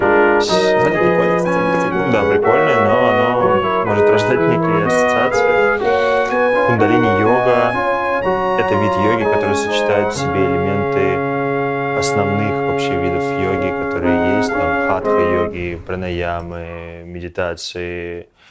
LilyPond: <<
  \new Staff \with { instrumentName = "trumpet" } { \time 4/4 \tempo 4 = 124 ais'4 dis''2 gis''4 | fis''4 e''4 dis''4 cis''4 | b'4. cis''8 dis''4 f''4 | fis''4 gis''4 fis''4 gis''4~ |
gis''4 ais''2 gis''4~ | gis''8 fis''8 f''2.~ | f''1~ | f''4 fis''4 f''4 dis''4 | }
  \new Staff \with { instrumentName = "horn" } { \time 4/4 f'4 ais'4 b'2 | ais'8 b'8 cis''4. b'4 ais'8 | gis'4. ais'8 b'2 | cis''4 b'4 ais'4 dis''4 |
cis''1 | c''4 gis'2.~ | gis'1~ | gis'1 | }
  \new Staff \with { instrumentName = "trombone" } { \time 4/4 d'4 dis'4 gis'4 cis'4~ | cis'4 fis'2~ fis'8 e'8 | dis'4 e'4 fis'4 gis'4 | fis'4. f'8 fis'2 |
f'4 fis'4 f'4 dis'8 cis'8 | dis'4 cis'2.~ | cis'1~ | cis'4 dis'4 cis'4 c'4 | }
  \new Staff \with { instrumentName = "tuba" } { \time 4/4 gis4 fis4 f2 | fis8 gis8 ais4 b4 fis4 | gis4 e4 b4 ais8 gis8 | ais4 b8 cis'8 dis'8 cis'8 b4 |
cis'4 fis2 gis4~ | gis4 cis2.~ | cis1 | cis'4 c'4 cis'4 gis4 | }
>>